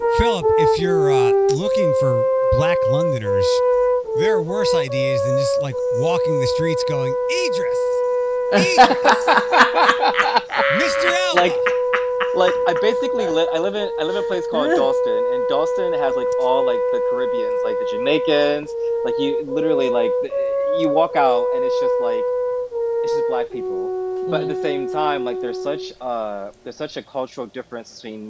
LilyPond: \new Staff \with { instrumentName = "horn" } { \time 4/4 \tempo 4 = 74 ais'8 a'8 g'4 c''2 | b'4 a'8 b'8 cis''4 b'4~ | b'1~ | b'4 cis''4 b'2~ |
b'4 ais'4 b'2~ | b'2. ais'4 | b'4 cis''4 b'2 | ais'4 fis'2. | }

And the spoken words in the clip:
Philip, if you're uh, looking for black Londoners, there are worse ideas than just like walking the streets going, Idris! Idris! Mr. Alba! Like, like I basically live. I live in. I live in a place called Dalston, and Dalston has like all like the Caribbeans, like the Jamaicans. Like you literally like the- you walk out, and it's just like it's just black people. But at the same time, like there's such uh there's such a cultural difference between